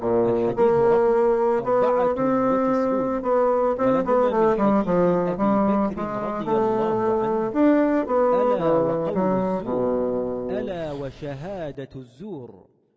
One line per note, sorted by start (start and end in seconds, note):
0.00 0.54 A#2
0.56 1.63 A#3
1.63 2.15 B3
2.15 3.22 C4
3.22 3.75 B3
3.77 4.04 C4
4.04 4.30 B3
4.30 4.57 A3
4.57 4.84 G3
4.85 5.37 F3
5.37 5.90 G3
5.95 6.44 G#3
6.44 7.51 A3
7.52 8.06 D4
8.06 8.57 B3
8.57 9.11 E3
9.14 9.63 F#3
9.63 10.70 B2